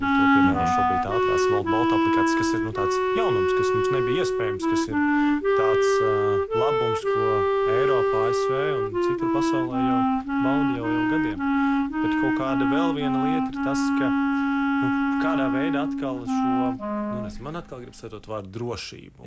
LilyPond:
\new Staff \with { instrumentName = "clarinet" } { \time 4/4 \tempo 4 = 111 cis'4 b4 fis'4 e'4~ | e'4 fis'2.~ | fis'8 e'8 d'4 g'2 | a'4 g'2.~ |
g'8 f'8 e'4 c'4 cis'4 | dis'4 cis'4 dis'4 cis'4 | c'4 cis'2.~ | cis'2 c'4 gis4 | }